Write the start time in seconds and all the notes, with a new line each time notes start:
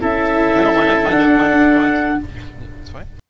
0.00 C#4 E4 A4 E5
1.09 D4 F#5